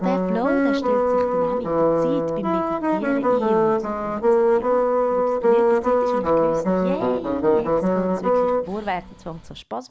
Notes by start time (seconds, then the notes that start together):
0.00 F#3
0.43 C#4
0.81 B3
1.63 E3
2.42 E4
2.81 D#4
3.01 C#4
3.22 B3
3.39 A3
3.83 G#3
4.21 A#3
4.61 B3
5.42 A#3
5.83 B3
6.23 E3
6.64 F#3
6.99 B2
7.23 C#3
7.41 D#3
7.64 E3
7.81 F#3
8.22 B3